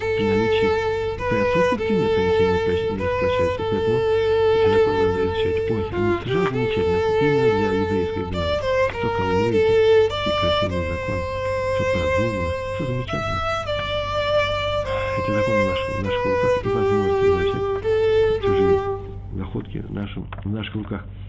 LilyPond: \new Staff \with { instrumentName = "violin" } { \time 4/4 \tempo 4 = 101 a'2 b'4 a'4~ | a'4 b'4 a'2~ | a'2 f'8 g'8 a'4~ | a'2 d''8 c''8 ais'4 |
a'4 d''4 c''2~ | c''2 e''4 d''4~ | d''4 c''2 b'4 | g'2 a'4 g'4 | }